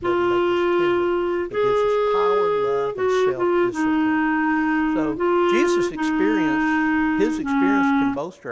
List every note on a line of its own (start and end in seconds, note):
0.02 1.50 F4
1.51 2.95 G#4
2.95 3.32 F#4
3.36 3.71 F4
3.71 5.16 D#4
5.16 5.90 F4
5.94 7.41 D#4
7.41 8.15 C#4